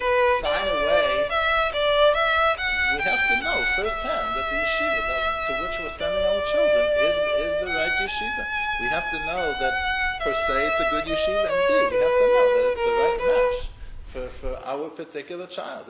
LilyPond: \new Staff \with { instrumentName = "violin" } { \time 4/4 \tempo 4 = 141 b'4 d''2 e''4 | d''4 e''4 fis''4 g''4 | fis''4 e''2.~ | e''2 d''2~ |
d''2 fis''4 gis''4~ | gis''2 fis''2 | e''2 dis''4 cis''4 | b'2 ais'4 b'4 | }